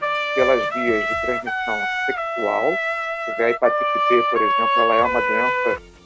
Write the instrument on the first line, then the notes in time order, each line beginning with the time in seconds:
trumpet
0.01 D5
0.70 E5
1.45 F#5
2.17 E5
3.63 D5
4.34 C#5
5.04 B4